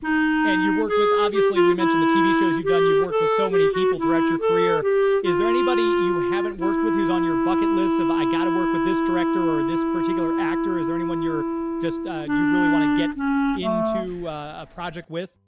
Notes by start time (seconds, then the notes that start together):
0.02 D#4
0.87 G#4
1.32 G4
1.53 F4
1.76 E4
2.62 G4
3.09 A4
3.50 G4
3.72 F#4
3.97 E4
4.39 A4
4.82 G4
5.22 F4
6.58 E4
12.26 D4
13.15 C#4
13.61 A3